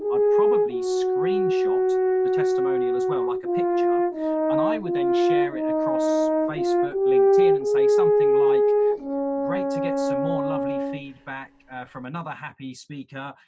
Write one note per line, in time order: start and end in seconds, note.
0.00 0.69 G#4
0.69 3.43 F#4
3.43 4.11 F4
4.11 4.80 D#4
4.83 5.49 F4
5.49 6.52 D#4
6.55 6.89 F4
6.91 7.59 G4
7.59 8.97 G#4
8.98 11.05 C#4